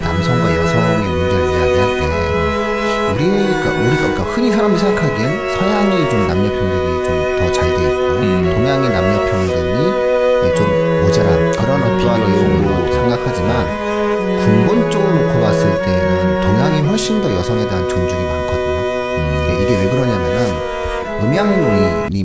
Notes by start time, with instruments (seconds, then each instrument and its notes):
0.00 cello E3, viola G#4, violin B4 E5
1.04 cello B3, viola F#4, violin D#5
2.09 cello G#3, viola G#4, violin E5
3.16 cello D#3, viola F#4, violin F#5
4.17 cello G#3, viola G#4, violin E5
5.24 cello A#3, viola F#4, violin C#5
6.32 cello B3, violin B4 D#5
8.43 cello A#3, violin C#5 E5
9.46 cello B3, violin B4 D#5
10.52 cello E3, viola G#4, violin C#5
11.57 cello F#3, viola F#4, violin A#4
12.64 cello B3, violin B4 D#5
13.15 cello A#3
13.68 cello G#3, viola G#4
14.18 cello F#3
14.73 cello E3, violin C#5
15.79 cello F#3, viola F#4, violin A#4
16.83 cello B2, violin B4 D#5
20.00 cello B3
20.52 cello A#3
21.04 cello G#3, viola G#4, violin E5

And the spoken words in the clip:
남성과 여성의 문제를 이야기할 때 우리가 우리가 그러니까 흔히 사람들이 생각하기엔 서양이 좀 남녀 평등이 좀더잘돼 있고 동양이 남녀 평등이 예, 좀 모자란 그런 그렇게 어떠한 내용으로. 생각하지만 근본적으로 놓고 봤을 때에는 동양이 훨씬 더 여성에 대한 존중이 많거든요. 음. 예, 이게 왜 그러냐면은 음양론이